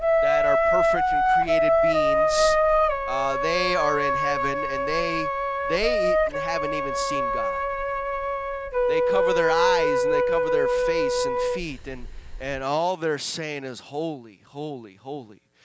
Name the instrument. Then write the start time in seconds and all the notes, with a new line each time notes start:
flute
0.00 E5
0.95 F#5
1.46 E5
1.93 D#5
2.89 C#5
5.81 D#5
6.32 C#5
8.71 B4